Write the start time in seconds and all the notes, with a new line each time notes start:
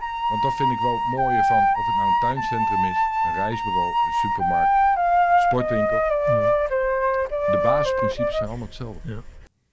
0.00 A#5
1.17 G5
1.74 A#5
2.35 A5
3.50 A#5
4.38 G5
4.96 F5
5.56 D#5
6.10 D5
6.69 C5
7.30 D5
7.84 C5
8.16 D5
8.31 D#5